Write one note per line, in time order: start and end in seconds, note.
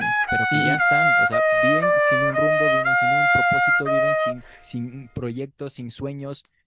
0.00 0.26 G#5
0.27 0.78 F#5
0.78 1.30 F5
1.31 1.81 D#5
1.81 2.32 D5
2.33 2.84 D#5
2.84 3.85 F5
3.85 4.36 D#5